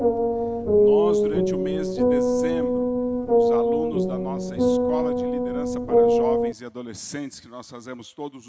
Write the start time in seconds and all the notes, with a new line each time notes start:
0.00 A#3
0.66 G#3
1.34 F#3
1.97 B3
3.28 A#3
3.93 F#3
4.57 B3
5.90 A#3